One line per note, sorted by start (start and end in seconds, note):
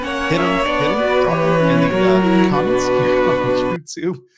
0.00 0.65 A#3
0.00 0.62 C#4
0.00 0.96 C#5
0.00 0.34 F#5
0.36 0.65 E5
0.63 1.26 B3
0.63 0.94 D4
0.63 1.27 D5
0.96 1.30 F#4
0.96 1.90 B4
1.26 1.89 E3
1.26 1.60 G4
1.26 2.52 C#5
1.60 1.89 C#4
1.89 2.54 F#3
1.89 2.21 F#4
1.89 2.51 A#4
2.22 2.51 E4
2.51 3.76 B2
2.51 3.76 D4
2.51 3.76 F#4
2.51 3.76 B4